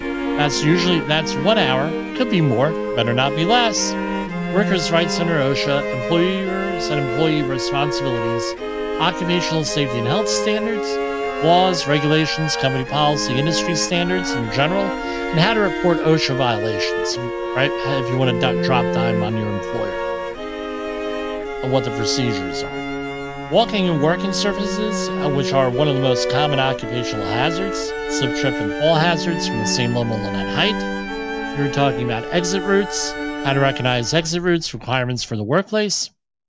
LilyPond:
<<
  \new Staff \with { instrumentName = "violin" } { \time 4/4 \tempo 4 = 56 ais'2 c''2 | f''4 dis''4 f''4 cis''4 | dis''2 f''4 g''4 | gis''4 fis''8 f''4. dis''4 |
cis''4 c''4 cis''4 dis''4 | f''2 cis''2 | d''4 e''4 fis''8. g''16 a''4 | g''2 fis''2 | }
  \new Staff \with { instrumentName = "violin" } { \time 4/4 f'4 dis'2 gis'8 ais'8 | c''2. ais'4 | gis'8 ais'8 c''4 cis''2 | c''4 ais'2~ ais'8 a'8 |
ais'4 a'4 ais'4 gis'4~ | gis'2 ais'2 | b'4 a'2. | b'4 a'2. | }
  \new Staff \with { instrumentName = "viola" } { \time 4/4 cis'8 c'8 ais4 gis4 dis'4 | gis'2 f'2 | dis'4 gis'2 ais'4 | dis'4 cis'8 dis'8 f'2~ |
f'2. dis'4 | cis'2. fis'4~ | fis'4 e'4 d'2~ | d'4 cis'4 d'2 | }
  \new Staff \with { instrumentName = "cello" } { \time 4/4 ais8 gis8 g4 gis4. g8 | f8 g8 gis4 a4 ais4 | c'4 gis4 cis'8 c'8 ais4 | gis4 ais8 c'8 cis'8 dis'8 f'4 |
ais4 f4 ais4 c'4 | cis'4 cis4 fis2 | b4 cis'4 d'4 fis4 | g4 a4 d'2 | }
>>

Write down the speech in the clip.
That's usually that's one hour, could be more, better not be less. Workers' rights under OSHA, employers and employee responsibilities, occupational safety and health standards, laws, regulations, company policy, industry standards in general, and how to report OSHA violations, right? If you want to drop dime on your employer, what the procedures are. Walking and working surfaces, uh, which are one of the most common occupational hazards, slip, trip, and fall hazards from the same level and at height. You're talking about exit routes, how to recognize exit routes, requirements for the workplace,